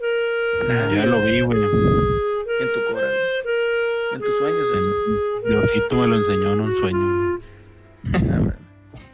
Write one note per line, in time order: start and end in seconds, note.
0.00 0.98 A#4
0.99 1.48 C5
1.50 2.45 G#4
2.45 2.94 A#4
2.94 3.43 C5
3.44 4.18 A#4
4.19 5.42 G#4
5.42 5.90 A#4
5.90 6.63 G#4
6.63 6.87 F#4
6.89 7.38 F4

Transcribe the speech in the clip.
Yo Nadie. ya lo vi, güey. En tu cora, güey. En tus sueños, En- eso. Diosito me lo enseñó en un sueño, güey. Ah.